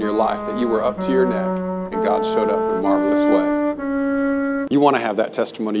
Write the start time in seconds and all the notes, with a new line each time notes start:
0.00 G#3
0.96 F#3
1.90 A3
2.82 D4
3.76 C#4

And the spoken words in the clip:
your life that you were up to your neck and God showed up in a marvelous way. You want to have that testimony.